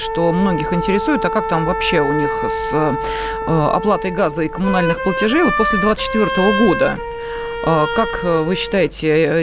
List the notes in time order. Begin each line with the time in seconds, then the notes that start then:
0.00 A4
4.62 B4
4.95 C5
5.27 D5
5.97 C5
6.96 A#4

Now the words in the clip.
что многих интересует, а как там вообще у них с э, оплатой газа и коммунальных платежей вот после 2024 года? А, как э, вы считаете,